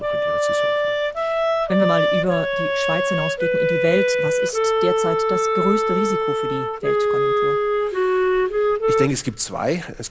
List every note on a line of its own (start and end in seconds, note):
0.00 1.13 D5
1.14 1.68 E5
1.68 2.24 D5
2.27 3.38 C#5
3.38 4.51 B4
4.52 6.79 A4
6.81 7.91 G#4
7.91 8.48 F#4
8.50 8.78 G#4
8.79 9.07 A4